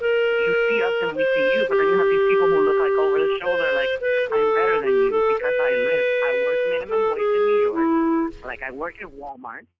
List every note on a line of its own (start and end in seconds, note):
0.00 1.14 A#4
1.15 1.69 C5
1.69 3.40 G4
3.41 3.98 C5
4.00 4.29 B4
4.29 4.83 A4
4.83 5.10 G4
5.10 5.38 A4
5.40 6.83 B4
6.88 7.16 A4
7.16 7.72 G#4
7.72 8.29 E4